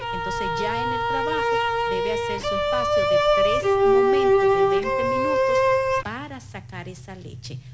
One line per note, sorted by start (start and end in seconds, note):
0.00 2.40 A#4
2.43 3.62 D5
3.62 4.82 G4
4.83 6.03 C5